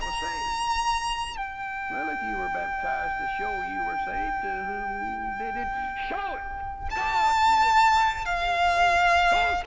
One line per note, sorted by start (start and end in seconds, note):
0.00 1.36 A#5
1.36 6.88 G5
6.90 8.25 A5
8.25 9.63 F5